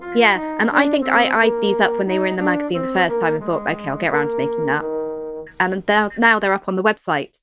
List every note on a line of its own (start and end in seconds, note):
0.00 0.34 F4
0.34 0.68 D#4
0.71 1.00 D4
1.00 1.34 C4
1.40 2.05 A#3
2.05 2.38 D#4
2.38 2.72 D4
2.73 3.07 C4
3.07 3.38 A#3
3.38 4.07 G#3
4.10 4.78 A#3
4.78 5.46 D#3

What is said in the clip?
Yeah. And I think I eyed these up when they were in the magazine the first time and thought, okay, I'll get around to making that. And they're, now they're up on the website.